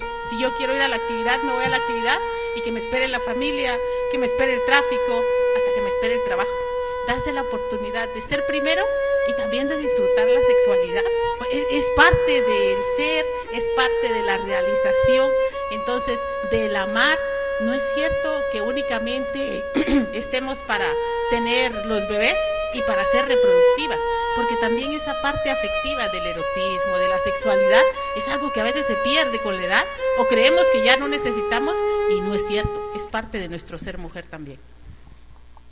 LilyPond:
\new Staff \with { instrumentName = "violin" } { \time 4/4 \tempo 4 = 58 ais'2. b'4~ | b'1 | cis''4. b'4 ais'8 b'4~ | b'4 ais'4 c''4 cis''4~ |
cis''1 | ais'4 dis''4 cis''8 b'8 ais'4 | dis''4. cis''4 c''8 cis''4~ | cis''4 c''4 gis'2 | }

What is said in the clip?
Si yo quiero ir a la actividad, me voy a la actividad y que me espere la familia, que me espere el tráfico, hasta que me espere el trabajo darse la oportunidad de ser primero y también de disfrutar la sexualidad. Pues, es, parte del ser, es parte de la realización, entonces del amar. No es cierto que únicamente estemos para tener los bebés y para ser reproductivas, porque también esa parte afectiva del erotismo, de la sexualidad, es algo que a veces se pierde con la edad o creemos que ya no necesitamos y no es cierto, es parte de nuestro ser mujer también.